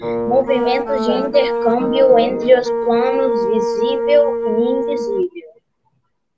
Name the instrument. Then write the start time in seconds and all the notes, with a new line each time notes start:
bassoon
0.00 A#2
0.45 A#3
0.85 A3
1.32 A#3
1.77 D#3
2.63 A#3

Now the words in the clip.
movimentos de intercâmbio entre os planos visível e invisível.